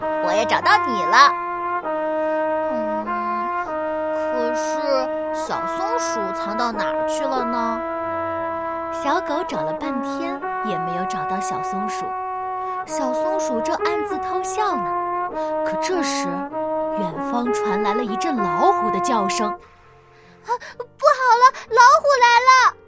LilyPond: \new Staff \with { instrumentName = "trombone" } { \time 4/4 \tempo 4 = 98 dis'4 f'2 dis'4~ | dis'4 f'4 dis'2~ | dis'4 e'2 dis'4 | e'2.~ e'8 dis'8 |
cis'4 fis'2.~ | fis'4 dis'4. gis'8 fis'4 | f'4 dis'4 cis'4 dis'4 | cis'8 gis'4 fis'8 f'2 | }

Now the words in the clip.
我也找到你了。嗯，可是。小松鼠藏到哪儿去了呢？小狗找了半天也没有找到小松鼠，小松鼠正暗自偷笑呢。可这时，远方传来了一阵老虎的叫声：“啊，不好了，老虎来了！